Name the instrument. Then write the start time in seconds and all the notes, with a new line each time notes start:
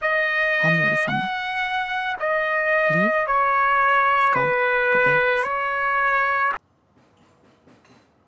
trumpet
0.01 D#5
1.07 F#5
2.19 D#5
3.26 C#5
4.34 B4
5.42 C#5